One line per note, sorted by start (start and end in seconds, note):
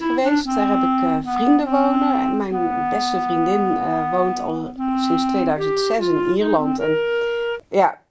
0.00 0.20 E4
0.22 0.42 D4
0.44 1.23 C4
1.23 1.63 B3
1.63 2.45 C4
2.50 4.75 B3
4.75 5.56 C4
5.56 5.97 G4
5.97 6.38 F4
6.38 6.58 D#4
6.58 6.78 C4
6.78 7.60 A#4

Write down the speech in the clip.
geweest. Daar heb ik eh, vrienden wonen. En Mijn beste vriendin woont al sinds 2006 in Ierland. En ja,